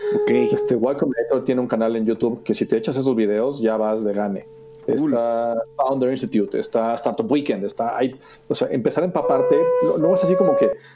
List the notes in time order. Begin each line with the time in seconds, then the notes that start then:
0.00 G#4
0.75 A4
9.20 B4
9.99 C#5